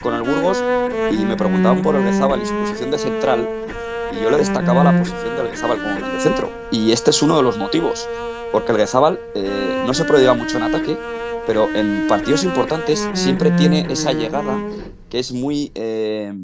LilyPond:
\new Staff \with { instrumentName = "cello" } { \time 4/4 \tempo 4 = 130 d'8 cis'8 b4 a8 g8 fis4 | g4 gis4 a2 | ais4 a8 g8 f4 ais4 | dis'8 d'8 c'4 ais2~ |
ais1~ | ais8 c'4 d'4 dis'4 ais8~ | ais4 dis'4. cis'8 c'8 ais8 | gis8 fis8 f4 dis4 gis4 | }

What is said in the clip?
con el Burgos, y me preguntaban por el Guezábal y su posición de central, y yo le destacaba la posición del Guezábal como mediocentro. Y este es uno de los motivos, porque el Guezábal eh, no se prodiga mucho en ataque, pero en partidos importantes siempre tiene esa llegada que es muy eh,